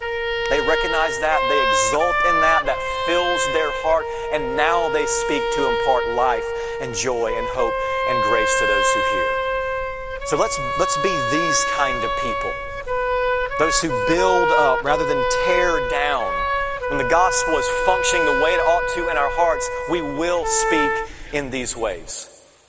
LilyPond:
\new Staff \with { instrumentName = "oboe" } { \time 4/4 \tempo 4 = 91 ais'2 c''4 d''4 | c''2 ais'2~ | ais'2. b'8 c''8~ | c''2.~ c''8 cis''8~ |
cis''2.~ cis''8 b'8~ | b'8 cis''8 b'8 ais'4 b'4.~ | b'8 cis''4 b'2~ b'8~ | b'2. a'4 | }